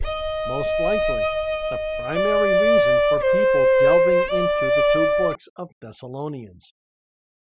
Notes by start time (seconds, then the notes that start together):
0.04 D#5
2.15 D5
3.21 C5
4.28 D5